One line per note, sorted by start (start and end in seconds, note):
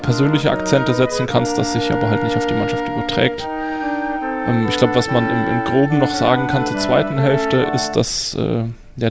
0.00 0.44 G#3
0.00 0.42 D4
0.00 0.42 F4
0.00 0.42 A#4
0.42 0.85 F#3
0.42 1.05 D#4
0.42 1.05 A#4
0.42 1.26 D#5
0.85 1.27 B3
1.06 1.28 G#4
1.06 1.27 B4
1.27 3.39 A#3
1.27 3.38 D4
1.27 4.21 A#4
1.27 3.37 F5
3.37 4.62 D#4
3.37 3.80 D#4
3.37 4.62 G5
3.80 4.19 D4
4.19 4.61 C4
4.19 6.30 A4
4.61 5.03 B3
4.61 5.04 D4
4.61 5.04 F#5
5.05 5.87 C#4
5.05 5.89 E4
5.05 5.87 G5
5.87 6.08 D4
5.87 7.15 D4
5.87 6.71 F#5
6.11 6.31 C#4
6.31 6.52 B3
6.31 7.15 B4
6.53 6.71 A3
6.71 7.13 G3
6.71 7.57 E5
7.13 7.55 A3
7.13 7.57 C#4
7.13 8.00 A4
7.55 7.97 D3
7.55 8.02 A3
7.55 7.99 F#5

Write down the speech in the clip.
persönliche Akzente setzen kannst, das sich aber halt nicht auf die Mannschaft überträgt. Ähm, ich glaube, was man im, im Groben noch sagen kann zur zweiten Hälfte, ist, dass äh, ja,